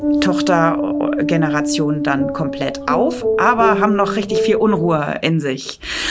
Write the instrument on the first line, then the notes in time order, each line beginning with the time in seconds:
tuba
0.00 D4
2.17 C#4
2.88 B3
3.20 A3
3.58 G3
4.28 A3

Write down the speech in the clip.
Tochtergeneration dann komplett auf, aber haben noch richtig viel Unruhe in sich.